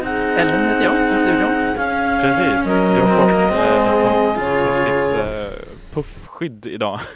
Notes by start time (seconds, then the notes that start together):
0.00 C4 D#4 G#4 F#5
1.76 C#4 F5
2.64 F#3 A#4 D#5
3.07 C4
3.31 A#3
3.49 G#3 C4 G#4
4.34 C#3 F4 C#5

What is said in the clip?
Ellen heter jag i studion. Precis, du har fått eh, ett sånt häftigt eh, puffskydd idag